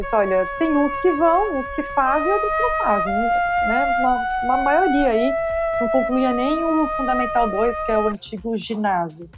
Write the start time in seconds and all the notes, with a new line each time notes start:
0.01 C#5
2.04 D#5
3.06 F5
4.06 F#5
5.09 E5
6.10 D#5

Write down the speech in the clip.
Disse, olha, tem uns que vão, uns que fazem, outros que não fazem. Né? Uma, uma maioria aí não concluía nem o Fundamental 2, que é o antigo ginásio.